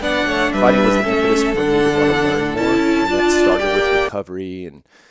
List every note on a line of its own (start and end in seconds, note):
0.00 0.26 B3
0.00 1.02 D4
0.00 0.26 D5
0.00 0.52 F#5
0.26 0.52 A3
0.26 0.52 C#5
0.52 1.04 G3
0.52 1.03 B4
0.52 1.54 E5
1.02 1.54 A3
1.02 1.54 C#4
1.02 3.09 A4
1.54 2.56 D3
1.54 2.56 D4
1.54 2.56 F#5
2.56 3.07 C#4
2.56 3.07 E4
2.56 3.58 A5
3.07 3.58 D4
3.07 3.58 F4
3.07 4.09 D5
3.58 4.09 A#3
3.58 4.09 G4
3.58 4.09 G5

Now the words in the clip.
fighting was the impetus for me to want to learn more, and that started with recovery and